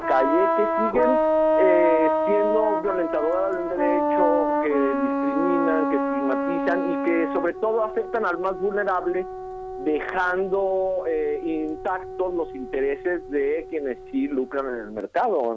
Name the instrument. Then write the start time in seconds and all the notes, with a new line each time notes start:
trombone
0.00 E4
0.96 D#4
2.83 E4
3.76 D4
4.69 C#4
7.47 F#4